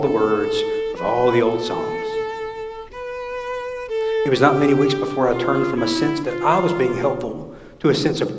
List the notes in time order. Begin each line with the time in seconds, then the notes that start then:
0.00 A4
0.96 B4
1.43 A4
2.92 B4
3.88 A4
4.32 G4
5.33 F4
5.77 E4
6.28 F4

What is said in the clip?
the words of all the old songs. It was not many weeks before I turned from a sense that I was being helpful to a sense of